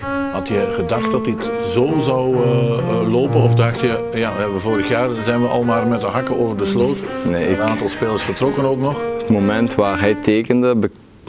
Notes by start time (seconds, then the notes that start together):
0.01 C#4
0.47 A#3
0.93 A3
1.43 A#3
1.89 D#3
2.35 C3
2.79 F3
3.26 A#2
3.75 A#3
4.21 D#4
4.67 D4
5.15 D#4
5.65 B3
6.11 C4
6.56 G3
7.06 C4
7.49 D4
7.94 D#4
8.44 G#3
8.91 A#3
9.38 C4
9.83 D4